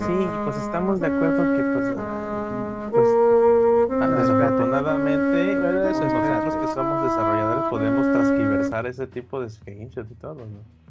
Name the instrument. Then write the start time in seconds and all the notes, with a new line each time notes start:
bassoon
0.00 G#3
0.99 C#4
1.96 G#3
2.91 A#3
3.88 C4
4.83 C#4
5.82 D#4
6.77 E4
7.73 C#4